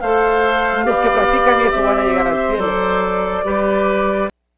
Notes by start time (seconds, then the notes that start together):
0.00 A3 A4 C5 F5
0.83 B3 G4 D5
1.71 C4 E5
2.17 C5
2.57 F#3 A4 D5
3.44 G3 G4 B4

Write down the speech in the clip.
los que practican eso van a llegar al cielo. No.